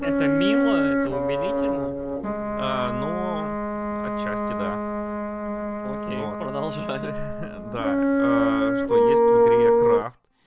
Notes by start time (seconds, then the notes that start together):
0.00 C#4
1.09 C#3
2.22 G#3
7.77 C#4
8.88 A#3